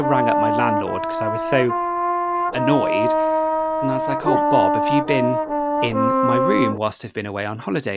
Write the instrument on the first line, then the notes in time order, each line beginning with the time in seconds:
trombone
0.00 D4
0.85 E4
1.68 F4
2.53 D#4
4.24 D4
5.05 D#4
5.47 D4
5.90 C4